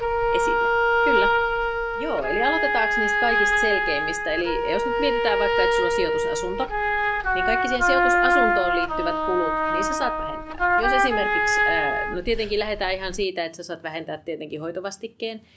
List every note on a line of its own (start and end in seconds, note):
0.00 2.22 A#4
2.22 4.44 G#4
4.45 6.67 A#4
6.69 7.24 G#4
7.24 7.78 F#4
7.78 8.87 F4
8.87 10.54 D#4
10.59 10.81 F4
10.81 11.09 G4
11.09 12.20 G#4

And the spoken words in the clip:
esille. Kyllä. Joo, eli aloitetaanko niistä kaikista selkeimmistä? Eli jos nyt mietitään vaikka, että sulla on sijoitusasunto, niin kaikki siihen sijoitusasuntoon liittyvät kulut, niin sä saat vähentää. Jos esimerkiksi, no tietenkin lähdetään ihan siitä, että sä saat vähentää tietenkin hoitovastikkeen.